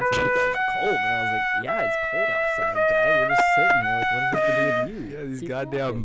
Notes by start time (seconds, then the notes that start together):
0.00 B4
0.54 F#5
1.67 E5
2.74 D#5
3.29 F5
3.82 F#5
4.34 D#5